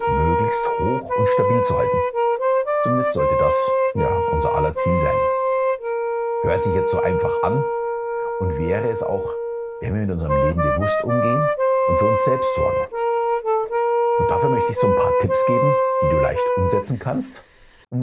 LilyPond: \new Staff \with { instrumentName = "saxophone" } { \time 4/4 \tempo 4 = 114 ais'2 b'2 | ais'8 c''8 d''4 c''4. ais'8~ | ais'4 c''2 ais'4~ | ais'1~ |
ais'2.~ ais'8 c''8 | d''8 dis''8 d''4 c''2~ | c''8 ais'4 a'8 ais'2 | b'4 c''2 b'4 | }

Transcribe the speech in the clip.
möglichst hoch und stabil zu halten. Zumindest sollte das ja unser aller Ziel sein. Hört sich jetzt so einfach an und wäre es auch, wenn wir mit unserem Leben bewusst umgehen und für uns selbst sorgen. Und dafür möchte ich so ein paar Tipps geben, die du leicht umsetzen kannst und